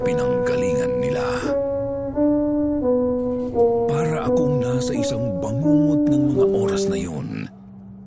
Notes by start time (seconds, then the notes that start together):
0.00 B3
1.44 C#4
2.14 D4
2.81 B3
3.54 A#3
4.25 B3
4.94 C#4
5.62 D4
6.34 G3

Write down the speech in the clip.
pinanggalingan nila. Para akong nasa isang bangungot ng mga oras na yun.